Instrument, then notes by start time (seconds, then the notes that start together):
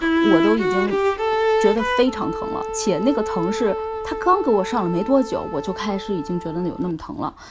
violin
0.01 E4
0.58 F#4
0.89 G4
1.17 A4
1.77 B4
2.06 A4